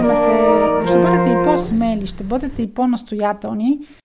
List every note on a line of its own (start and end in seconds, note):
0.00 0.82 A#3
0.00 0.43 D4
0.00 1.60 A#4
0.00 0.82 D5
0.43 0.83 D#4
0.82 1.62 F3
0.82 1.65 F4
0.82 1.64 C5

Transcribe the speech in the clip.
имате, ще бъдете и по-смели, ще бъдете и по-настоятелни